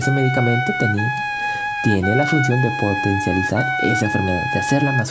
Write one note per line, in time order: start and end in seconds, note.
0.00 0.96 F#5
0.96 1.98 G#5
2.01 2.50 F#5
2.50 3.52 G#5
3.55 4.02 F#5
4.02 5.04 G#5